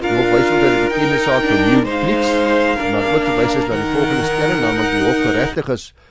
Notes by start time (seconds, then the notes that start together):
0.00 D4 F4 A#4 F5
0.89 D#4 G5
1.42 D4
1.82 G#3 D#4 C5
1.90 F5
2.75 A#3 D4 A#4
3.70 D#3 D#4 F#5
4.63 D#4